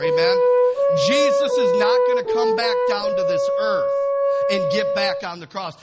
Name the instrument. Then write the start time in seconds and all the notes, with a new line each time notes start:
horn
0.00 B4
0.75 C#5
1.49 B4
2.25 A4
2.61 B4
3.00 C#5